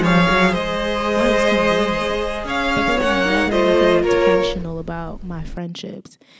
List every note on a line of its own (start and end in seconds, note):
0.00 0.26 F3
0.00 3.02 G#4
0.00 0.51 C#5
0.00 0.54 F5
0.29 0.54 F#3
0.51 2.44 G#3
0.51 2.45 C5
0.51 2.48 D#5
2.44 2.96 C#4
2.44 3.50 C#5
2.44 3.00 F5
3.00 3.51 A#3
3.00 3.25 C#4
3.00 3.51 F#5
3.25 3.50 D#4
3.50 4.02 A3
3.50 4.54 F4
3.50 4.02 C5
3.50 4.02 D#5
4.02 4.54 A#3
4.02 4.53 A#4
4.02 4.57 C#5